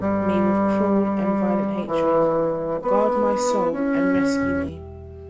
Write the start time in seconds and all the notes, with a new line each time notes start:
0.00 G3
1.86 E3
2.81 B3
3.72 C#4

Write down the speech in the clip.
me with cruel and violent hatred. Guard my soul and rescue me.